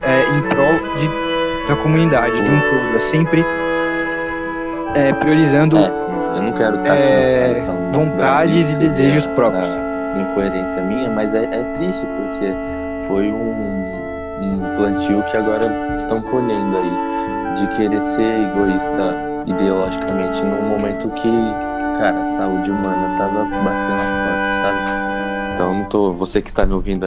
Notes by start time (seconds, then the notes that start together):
0.00 E3 E4 G#4 B4
0.41 F#3 A4
0.80 G#3 B4
1.20 E3
1.58 A3 C#5
2.05 A4
2.42 D3 F#4 B4
3.23 E3 E4 G#4
4.85 C#3 A4 G5
5.68 D3 F#5
6.09 E3 D4
6.27 C#4
6.49 F#3 D4
6.91 D3
7.28 A3 C#4 E5
14.57 D4 F#5
16.22 C#4 E4 A5
17.43 G5
17.83 D4 F#5
18.65 D3
19.45 A3 C#4 E5
21.06 D4 F#5
22.67 F#3 A5
23.49 G3 B4 G5